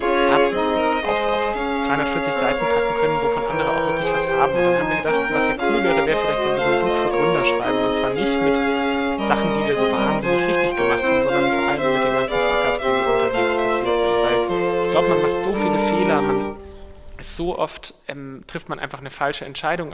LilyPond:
<<
  \new Staff \with { instrumentName = "violin" } { \time 4/4 \tempo 4 = 116 cis''4 dis''2 f''4~ | f''2~ f''8. g''4~ g''16~ | g''8. gis''4 g''4 f''4 dis''16~ | dis''8. f''8 dis''8 cis''4 dis''4 f''16~ |
f''4.~ f''16 dis''2 gis''16~ | gis''8. g''4 f''4 e''4 f''16~ | f''8. e''4 f''8 e''8 d''4~ d''16 | c''2 ais'2 | }
  \new Staff \with { instrumentName = "violin" } { \time 4/4 gis'4. ais'8 c''4 cis''4~ | cis''2.~ cis''8. c''16~ | c''4.~ c''16 ais'4 gis'8 ais'8 c''16~ | c''4.~ c''16 ais'4 gis'4~ gis'16~ |
gis'4.~ gis'16 ais'4 gis'8 ais'8 c''16~ | c''8. cis''8 c''4 ais'8 c''4 d''16~ | d''8. c''2~ c''16 ais'4 | a'2. g'4 | }
  \new Staff \with { instrumentName = "saxophone" } { \time 4/4 f'4 dis'4 gis'2~ | gis'4 ais'2~ ais'8. gis'16~ | gis'16 g'8 f'8 dis'8 cis'8 dis'8 f'8 g'8 gis'16~ | gis'16 fis'8 f'2 dis'4 cis'16~ |
cis'2~ cis'8. c'4 f'16~ | f'4~ f'16 e'8 f'4 g'4 gis'16~ | gis'8. g'4 f'2~ f'16~ | f'2 d'2 | }
  \new Staff \with { instrumentName = "bassoon" } { \time 4/4 cis'4 c'4 gis4 cis'4~ | cis'8 c'8 ais4.~ ais16 e4~ e16~ | e8. f4 ais8 c'8 cis'4 gis16~ | gis8. a4 ais4 c'4 cis'16~ |
cis'4.~ cis'16 g4 gis8 g8 f16~ | f8. ais8 c'8 cis'4 c'4 b16~ | b8. c'8 ais8 a4 ais4~ ais16 | f2 g2 | }
>>